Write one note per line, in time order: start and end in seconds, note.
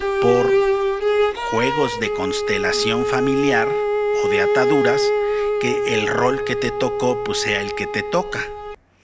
0.00 1.00 G4
1.00 1.34 G#4
1.34 2.02 A#4
2.02 8.75 G#4